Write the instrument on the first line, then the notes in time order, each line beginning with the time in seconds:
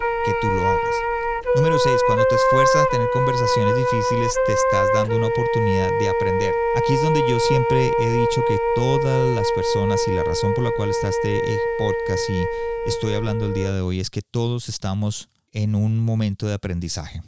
flute
0.00 A#4
1.45 B4
2.16 C5
2.88 B4
4.34 C5
5.08 A#4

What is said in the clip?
que tú lo hagas. Número 6. Cuando te esfuerzas a tener conversaciones difíciles, te estás dando una oportunidad de aprender. Aquí es donde yo siempre he dicho que todas las personas y la razón por la cual está este eh, podcast y estoy hablando el día de hoy es que todos estamos en un momento de aprendizaje.